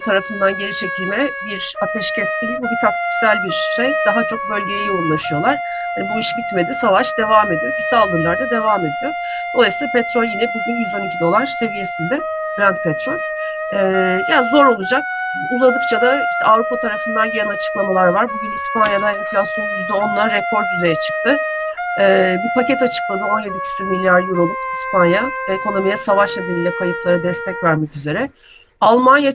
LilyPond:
\new Staff \with { instrumentName = "trumpet" } { \time 4/4 \tempo 4 = 69 cis''2 dis''4 f''4 | dis''4 cis''4 f''2 | dis''2 f''2~ | f''2 dis''2 |
f''4 fis''4 f''4 dis''4~ | dis''4 cis''4 dis''4 f''4 | dis''4 f''2 cis''4 | c''2 ais'2 | }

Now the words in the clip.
tarafından geri çekilme bir ateşkes değil, bu bir taktiksel bir şey. Daha çok bölgeye yoğunlaşıyorlar. Yani bu iş bitmedi, savaş devam ediyor ki saldırılar da devam ediyor. Dolayısıyla petrol yine bugün 112 dolar seviyesinde. Brent petrol. Ee, ya zor olacak. Uzadıkça da işte Avrupa tarafından gelen açıklamalar var. Bugün İspanya'da enflasyon yüzde onla rekor düzeye çıktı. Ee, bir paket açıkladı 17 küsür milyar euroluk İspanya ekonomiye savaş nedeniyle kayıplara destek vermek üzere. Almanya